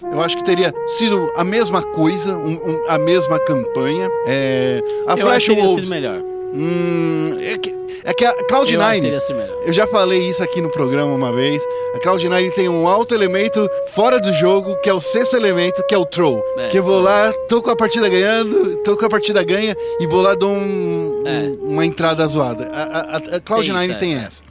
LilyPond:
\new Staff \with { instrumentName = "horn" } { \time 4/4 \tempo 4 = 82 f'4 ais'4 gis'4. ais'8 | c''4 ais'4 gis'2 | fis'2. b'4 | cis''4 b'2.~ |
b'2 cis''4 dis''4 | cis''8 c''8 cis''4 c''2 | ais'4 gis'2 ais'4 | gis'4. g'8 dis'2 | }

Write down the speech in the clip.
Eu acho que teria sido a mesma coisa, um- um- a mesma campanha. É, a Eu Flash acho que teria Wolves. sido melhor. Hum, é, que, é que a Eu acho que Cloud9. teria sido melhor. Eu já falei isso aqui no programa uma vez. A Cloud9 tem um alto elemento fora do jogo, que é o sexto elemento, que é o Troll. É. Que eu vou lá, tô com a partida ganhando, tô com a partida ganha, e vou lá dou um- É. um- uma entrada zoada. A, a- a- a Cloud9 Tem tem, é. essa.